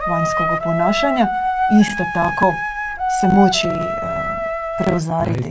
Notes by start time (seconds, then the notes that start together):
0.00 D#5
0.60 E5
1.19 F#5
1.78 G#5
2.97 F#5
3.52 E5